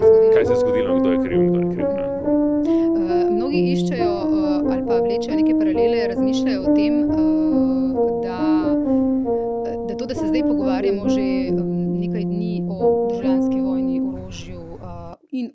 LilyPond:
\new Staff \with { instrumentName = "tuba" } { \time 4/4 \tempo 4 = 136 a4 b4 c'4 f4 | cis'4 d'4 e'4 f'4 | f4 f'8 dis'8 d'8 c'8 ais4 | dis'4 ais4 c'4 d'4 |
dis'4 c'4 ais4 dis'8 d'8 | c'4 ais2 dis'8 d'8 | c'8 g8 c'4 f2~ | f4 ais4 c'2 | }